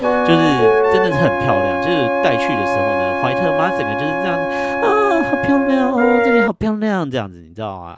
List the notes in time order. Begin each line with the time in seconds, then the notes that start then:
0.00 B3 F#4 D5 G#5
0.56 A3 C#5
0.83 A5
1.09 C#4 F4 G#5
5.97 A#4 F5